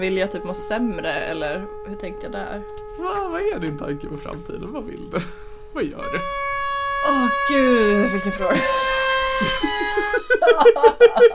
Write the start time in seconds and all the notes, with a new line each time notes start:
0.00 G#4
6.01 C#5
8.39 C5
9.61 G#4